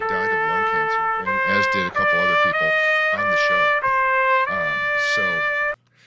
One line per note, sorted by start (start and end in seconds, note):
0.00 1.25 A4
1.25 1.89 C5
1.94 2.52 D5
2.52 3.16 D#5
3.17 3.81 D5
3.82 4.45 C5
4.45 5.73 D5